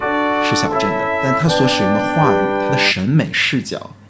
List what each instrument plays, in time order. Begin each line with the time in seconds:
0.00 tuba D4, trombone F#4, horn A4, trumpet D5
0.71 tuba C#4, trombone E4, trumpet E5
1.45 tuba B3, trombone D4, horn D5, trumpet G5
2.20 tuba G3, horn B4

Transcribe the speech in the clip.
是小镇的，但他所使用的话语、他的审美视角